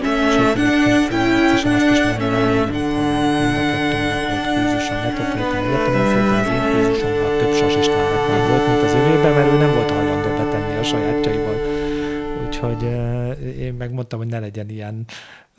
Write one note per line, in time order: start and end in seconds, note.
0.00 0.56 A3
0.00 0.54 C#4
0.00 5.36 A4
0.00 0.56 E5
0.55 1.09 D4
0.55 1.10 D4
0.55 1.09 F#5
1.10 1.63 C#4
1.10 1.62 E4
1.10 1.64 G5
1.62 2.16 D4
1.62 2.15 D4
1.62 2.19 F#5
2.15 2.69 A3
2.15 2.69 C#4
2.15 2.72 E5
2.69 4.29 D3
2.69 6.43 D4
2.69 5.92 F#5
4.29 5.10 D4
5.12 5.38 C#4
5.36 5.65 B3
5.36 6.44 B4
5.66 5.92 A3
5.92 6.44 G3
5.92 6.96 E5
6.43 6.98 A3
6.43 6.97 C#4
6.43 12.89 A4
6.96 12.90 D3
6.96 12.90 D4
6.96 12.85 F#5